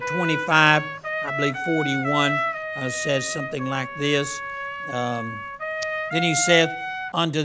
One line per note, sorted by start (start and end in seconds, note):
0.00 0.48 B4
0.48 0.99 C#5
1.03 1.26 D#5
1.26 1.52 E5
1.54 2.04 F#5
2.04 2.53 E5
2.53 3.55 D#5
3.58 5.59 C#5
5.59 6.10 D#5
6.10 6.60 F5
6.60 7.11 F#5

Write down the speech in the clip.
25, I believe 41, uh, says something like this. Um, then he saith unto